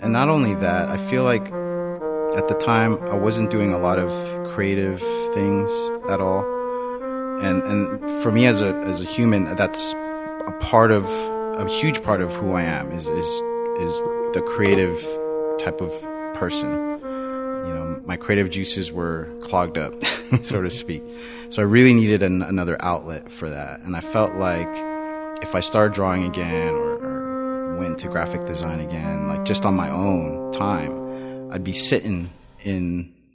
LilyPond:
\new Staff \with { instrumentName = "bassoon" } { \time 4/4 \tempo 4 = 60 g4. f8 dis4 f4~ | f4 ais4 b4 c'4 | d'4 dis'2 a4 | f4 ais2 dis4 |
dis'8 d'8 c'4 ais2~ | ais1 | dis'2 gis8 ais8 c'4 | f4 g4 c2 | }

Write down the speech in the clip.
and not only that, I feel like at the time I wasn't doing a lot of creative things at all. And and for me as a as a human, that's a part of a huge part of who I am is is is the creative type of person. You know, my creative juices were clogged up, so to speak. So I really needed an, another outlet for that, and I felt like if I started drawing again or, or went to graphic design again, like just on my own time, I'd be sitting in